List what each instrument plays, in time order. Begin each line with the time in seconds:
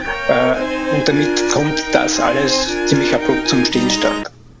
0.00 cello A#3, violin C#5 G5
0.06 viola A#4
0.53 cello C4, viola D#4, violin C5 G#5
1.05 cello D4, viola F4, violin A#4
1.57 cello D#4, viola D#4, violin G5
2.12 cello C4, violin C5 G#5
2.66 cello D4, viola F4, violin A#4
3.18 viola D#4, cello D#4, violin G5
3.44 viola F4, violin G#5
3.70 cello G3, viola D#4, violin D#5 A#5
3.96 cello G#3